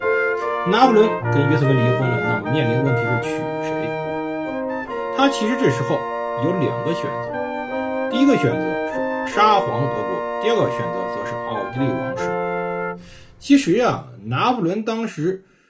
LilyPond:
<<
  \new Staff \with { instrumentName = "trumpet" } { \time 4/4 \tempo 4 = 148 f''4 d''4 c''4 ais'4 | dis''4 f''4 g''4 f''4 | g''2.~ g''8 a''8 | ais''1~ |
ais''2 g''2 | f''4 g''4 a''4 ais''4~ | ais''1~ | ais''8 g''4. f''2 | }
  \new Staff \with { instrumentName = "horn" } { \time 4/4 c''4 ais'4 a'4 f'4 | ais'4 gis'4 ais'2~ | ais'2. c''4 | cis''2. d''4~ |
d''2. c''4~ | c''8 ais'4. c''4 d''4~ | d''1~ | d''4 c''2. | }
  \new Staff \with { instrumentName = "trombone" } { \time 4/4 f'2~ f'8 dis'8 d'4 | dis'4. d'8 dis'4. d'8 | dis'1 | f'1~ |
f'2 d'4 dis'4 | f'4 dis'2 f'4~ | f'1~ | f'4 e'4 a'2 | }
  \new Staff \with { instrumentName = "tuba" } { \time 4/4 a4 ais4 f4 ais,4 | g4 f4 dis4 ais4 | dis2 dis'4 c'4 | ais1~ |
ais2 b4 c'4 | d'4 dis'4 c'4 ais4~ | ais1~ | ais4 c'4 f2 | }
>>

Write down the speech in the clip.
拿破仑跟约瑟芬离婚了，那么面临问题是娶谁？他其实这时候有两个选择，第一个选择是沙皇俄国，第二个选择则是奥地利王室。其实呀，拿破仑当时。